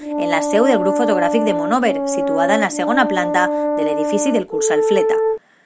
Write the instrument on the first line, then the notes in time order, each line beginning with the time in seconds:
horn
0.00 D4
1.78 C#4
2.67 D4
4.50 A4